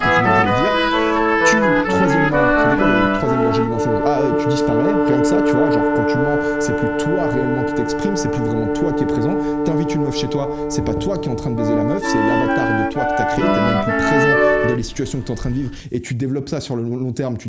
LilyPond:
<<
  \new Staff \with { instrumentName = "flute" } { \time 4/4 \tempo 4 = 130 e''4 dis''4 cis''4 b'4 | a'4 d''4 e''2 | fis''1~ | fis''1~ |
fis''1~ | fis''1~ | fis''2 a''4 g''4 | fis''4 e''2 d''4 | }
  \new Staff \with { instrumentName = "oboe" } { \time 4/4 gis'8 a'8 b'4. a'4 gis'8 | a'8 gis'8 fis'4 b'4 a'4~ | a'1~ | a'1~ |
a'1~ | a'1~ | a'1~ | a'4 b'4 a'2 | }
  \new Staff \with { instrumentName = "clarinet" } { \time 4/4 b4. e'2 d'8 | cis'4 d'2 cis'4 | d'1~ | d'1~ |
d'1~ | d'1~ | d'2 e'2 | d'4. cis'16 b16 cis'4 fis'4 | }
  \new Staff \with { instrumentName = "bassoon" } { \time 4/4 e8 fis8 gis4 a4 e4 | fis4 b8 a8 g4 a4 | d1~ | d1~ |
d1~ | d1~ | d4 d'4 cis'2 | d'4 g4 a4 d4 | }
>>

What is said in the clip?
que tu devrais les dire. Tu, troisièmement, c'était quoi le troisième danger du mensonge? Ah ouais, tu disparais, rien que ça, tu vois, genre quand tu mens, c'est plus toi réellement qui t'exprime, c'est plus vraiment toi qui est présent. T'invites une meuf chez toi, c'est pas toi qui es en train de baiser la meuf, c'est l'avatar de toi que t'as créé, t'es même plus présent dans les situations que t'es en train de vivre et tu développes ça sur le long terme, tu